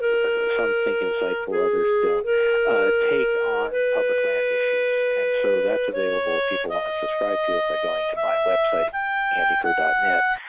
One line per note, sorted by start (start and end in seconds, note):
0.00 1.48 A#4
1.49 2.24 G#4
2.24 3.71 A#4
3.71 5.93 B4
5.93 6.67 C#5
6.68 8.15 D#5
8.15 8.89 E5
8.92 9.63 G5
9.63 10.37 F#5